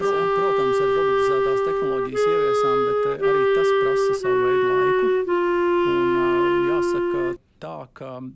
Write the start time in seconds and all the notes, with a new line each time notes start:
0.00 G4
2.11 G#4
3.19 G4
4.20 F#4
5.24 F4